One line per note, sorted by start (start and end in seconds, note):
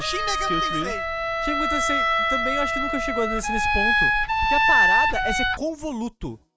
0.00 0.85 D#5
0.85 3.42 E5
3.43 4.28 G#5
4.28 5.14 A5
5.14 5.56 F#5